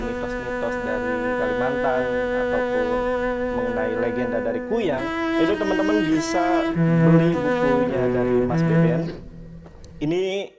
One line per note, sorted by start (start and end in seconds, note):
0.00 4.98 B3
4.98 5.54 E4
5.54 6.13 D#4
6.15 6.74 E4
6.75 7.33 E3
7.33 7.90 B3
7.90 8.48 B2
8.48 9.07 E3